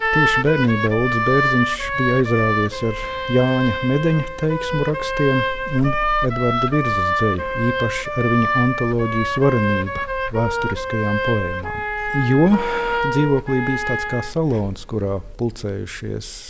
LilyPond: \new Staff \with { instrumentName = "oboe" } { \time 4/4 \tempo 4 = 134 a'4 b'8 cis''8 d''2 | cis''4 d''4 c''2~ | c''2 b'4 c''4~ | c''4 d''4 e''4 d''4~ |
d''8 c''4. d''2 | cis''4 c''4 cis''8 c''8 ais'4 | c''2 gis'2 | ais'2 gis'2 | }